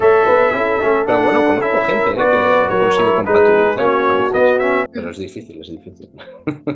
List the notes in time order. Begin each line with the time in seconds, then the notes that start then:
0.00 A3 A4 C#5 E5
0.25 B3 B4
0.52 C#4 E4 A4
0.80 A3 C#4
1.06 D4 F#5
1.60 C#4 E4 E5
1.87 A#4
2.16 B3 F#4 B4 D5
2.68 F#3 A#4 C#5
2.97 E4
3.25 G#3 D#4 G#4 B4
3.76 A#3 C#4 F#4 C#5
4.32 B3 D#5
4.58 C#4 E5